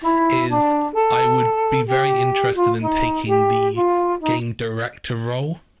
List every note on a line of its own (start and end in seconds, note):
0.02 0.48 E4
0.48 0.93 D4
0.93 1.85 A4
1.85 2.53 G4
2.53 2.77 F4
2.80 3.26 D#4
3.26 3.72 G4
3.72 4.18 F4
4.19 4.40 D#4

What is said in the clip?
is I would be very interested in taking the game director role